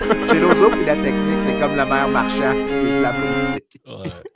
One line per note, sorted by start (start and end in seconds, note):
0.00 0.88 G#3
0.00 0.91 C4
0.00 1.81 D#4
0.00 0.89 G#4
0.88 1.77 G3
0.88 1.81 A#3
0.88 2.68 D#5
1.77 2.66 G#3
1.77 2.68 C4
1.77 3.58 G#4
2.68 3.58 C#3
2.68 3.12 C#4
2.68 3.58 F5
3.13 3.58 C4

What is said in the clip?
Geloso puis la technique, c'est comme le maire marchand puis ses plans politiques.